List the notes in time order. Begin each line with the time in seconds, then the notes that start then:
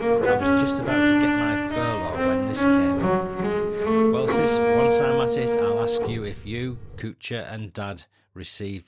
0.00 A#3
0.25 B3
0.39 C#4
0.88 D4
1.70 D#4
2.14 C4
2.56 C#4
3.01 F#3
3.42 G#3
3.85 A3
4.31 A#3